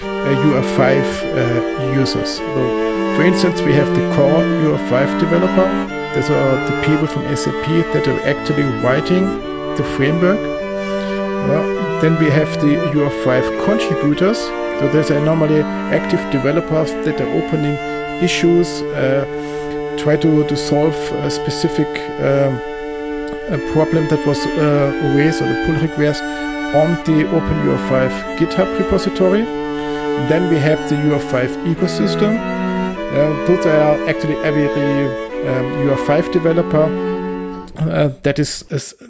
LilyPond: <<
  \new Staff \with { instrumentName = "violin" } { \time 4/4 \tempo 4 = 51 d''2 cis''4 d''4 | e''4 f''4 e''2 | d''2 e''8 d''8 cis''4 | d''4 e''4. f''4. |
fis''1 | a''4 g''4 fis''4 e''4~ | e''4 fis''2 e''4 | d''4 cis''4 b'4 a'4 | }
  \new Staff \with { instrumentName = "violin" } { \time 4/4 ais'8 a'8 g'4 a'2 | ais'4 a'8 gis'8 a'4. g'8 | fis'4 b'2 a'8 g'8 | f'4 ais'4 a'2~ |
a'1~ | a'2. b'4 | a'2. gis'8 ais'8 | b'4 a'4 fis'2 | }
  \new Staff \with { instrumentName = "viola" } { \time 4/4 g'8 f'8 e'8 d'8 e'4 f'8 e'8 | d'8 cis'8 d'2 cis'4 | d'4 g'2 e'4 | d'2 cis'4 d'4~ |
d'1 | e'8 d'8 e'4 d'2 | cis'4 d'4 cis'4 b4 | e'2 d'4 cis'4 | }
  \new Staff \with { instrumentName = "cello" } { \time 4/4 g4 ais4 a8 g8 f4 | g4 d4 a4 a,4 | d4 g4 e4 a4 | ais8 a8 g4 a4 d4~ |
d2. d'4 | cis'2 d'4 g4 | a4 d2 e8 fis8 | gis4 a4 b4 fis4 | }
>>